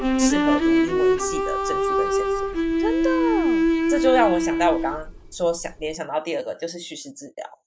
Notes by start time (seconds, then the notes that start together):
0.00 C4
0.30 D4
0.59 E4
0.88 F#4
1.18 G4
2.54 E4